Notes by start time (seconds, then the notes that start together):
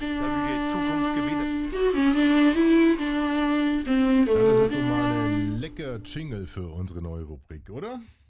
0.00 D4
1.72 F#4
1.94 C#4
2.15 D4
2.54 E4
2.98 D4
3.86 C4
4.27 A3
4.70 D4